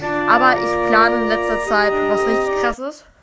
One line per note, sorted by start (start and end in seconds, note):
0.00 0.55 D4
0.00 1.63 F4
0.00 1.65 D5
0.00 0.53 A5
0.53 1.67 A#3
0.53 2.73 A#5
1.63 1.91 D#4
1.63 2.73 G4
1.63 2.45 D#5
1.91 2.18 D4
2.21 2.47 C4
2.45 2.74 D#4
2.45 2.73 D5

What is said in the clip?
Aber ich plane in letzter Zeit was richtig krasses.